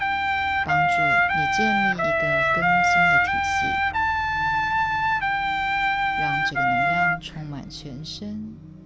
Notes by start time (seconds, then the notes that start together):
0.00 G5
0.68 F5
1.29 G5
1.98 E5
2.61 F5
3.27 G5
3.93 A5
5.21 G5
6.55 F5